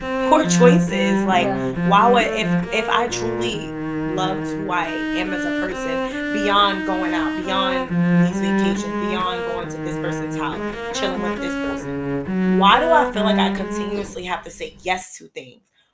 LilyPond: \new Staff \with { instrumentName = "cello" } { \time 4/4 \tempo 4 = 137 c'4 f4 g4 c4 | f8 g8 a8 f8 ais4 ais,4 | dis2. dis'4 | d'4 c'4 d'4 dis'4~ |
dis'4 c'4 f4 g4 | gis4 ais4 dis2 | gis8 ais8 c'8 gis8 cis'4 cis4 | fis4 b4 g4 gis4 | }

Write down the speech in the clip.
poor choices. Like, yeah. why would if if I truly loved who I am as a person beyond going out, beyond these vacations, beyond going to this person's house, chilling with this person, why do I feel like I continuously have to say yes to things?